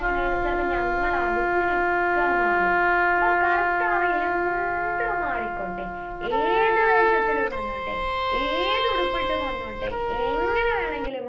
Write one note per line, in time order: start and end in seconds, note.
0.00 6.30 F4
6.30 7.50 A4
7.51 9.90 C5
9.90 11.08 A#4